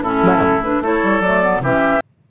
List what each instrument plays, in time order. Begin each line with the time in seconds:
0.00 bassoon A2, clarinet C#4, oboe E4, flute A4
0.63 clarinet D4, flute B4
0.80 bassoon A3, clarinet E4, oboe A4, flute C#5
1.03 bassoon G3
1.20 bassoon F#3, clarinet A3, flute D5
1.42 clarinet B3
1.62 bassoon E3, clarinet C#4, oboe G4, flute E5